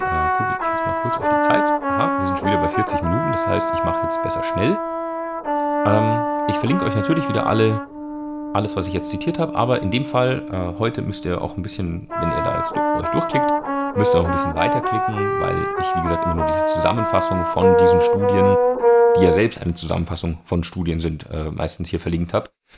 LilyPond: \new Staff \with { instrumentName = "trombone" } { \time 4/4 \tempo 4 = 99 fis'4 e'4 d'4 cis'4 | d'8 fis'16 d'16 e'2.~ | e'4 d'2 cis'4~ | cis'4 d'2.~ |
d'1 | e'4 d'8 e'8 d'8 cis'8 b8 cis'8 | d'8 fis'8 g'4 fis'8 e'8 dis'4 | e'4 ais4 b4 ais4 | }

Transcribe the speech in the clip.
Äh, gucke ich jetzt mal kurz auf die Zeit. Aha, wir sind schon wieder bei 40 Minuten, das heißt, ich mache jetzt besser schnell. Ähm, ich verlinke euch natürlich wieder alle, alles, was ich jetzt zitiert habe, aber in dem Fall, äh, heute müsst ihr auch ein bisschen, wenn ihr da jetzt euch durchklickt, müsst ihr auch ein bisschen weiterklicken, weil ich, wie gesagt, immer nur diese Zusammenfassung von diesen Studien, die ja selbst eine Zusammenfassung von Studien sind, äh, meistens hier verlinkt habe.